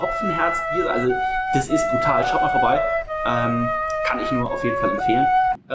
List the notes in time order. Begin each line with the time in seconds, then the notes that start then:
0.00 E5
1.07 F#5
1.68 E5
2.22 F#5
2.75 E5
3.06 D#5
4.47 C#5
4.98 F#5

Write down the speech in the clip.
Hopfenherz, Bier, also das ist brutal. Schaut mal vorbei. Ähm, kann ich nur auf jeden Fall empfehlen. Äh,